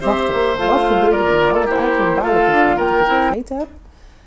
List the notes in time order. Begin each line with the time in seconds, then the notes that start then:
0.00 C4 G4 C5 E5
0.32 A#3
0.56 A3 F4 F5
1.11 A#3 A#4 D5
1.54 A4
1.65 E4 G4 C5
2.21 A3 F4 A4 F5
2.51 D4
2.76 A#3 A#4 G5
3.06 C4 E4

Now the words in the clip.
wacht even. Wat gebeurde hier nou? Want eigenlijk baal ik ervan dat ik het gegeten heb.